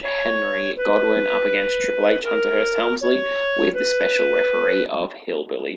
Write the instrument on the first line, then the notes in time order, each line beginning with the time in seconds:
clarinet
0.02 C#5
0.76 B4
2.23 A#4
3.00 C#5
3.74 B4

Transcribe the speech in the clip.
Henry Godwinn up against Triple H Hunter Hearst Helmsley with the special referee of Hillbilly